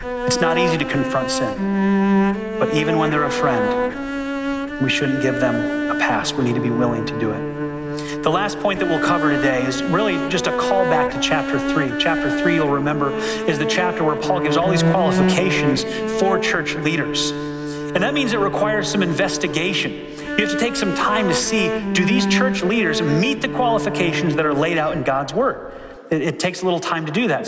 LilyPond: \new Staff \with { instrumentName = "cello" } { \time 4/4 \tempo 4 = 77 b4 c'4 g4 a4 | b4 cis'4 d'2 | d2.~ d16 d'8.~ | d'16 cis'4 b4 cis'4 d'8.~ |
d'16 a2 d8 e8 fis8 d16~ | d16 a4 d2~ d8.~ | d2 d'8 cis'8 b8 a8 | g4 a4 d2 | }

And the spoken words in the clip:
It's not easy to confront sin. But even when they're a friend, we shouldn't give them a pass. We need to be willing to do it. The last point that we'll cover today is really just a call back to chapter three. Chapter three, you'll remember, is the chapter where Paul gives all these qualifications for church leaders. And that means it requires some investigation. You have to take some time to see do these church leaders meet the qualifications that are laid out in God's word? It, it, takes a little time to do that.